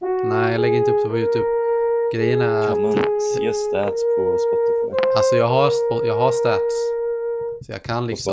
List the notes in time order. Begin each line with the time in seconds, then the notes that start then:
0.01 F#4
0.55 G#4
1.10 A#4
2.17 G#4
3.84 A#4
4.91 C5
5.46 A#4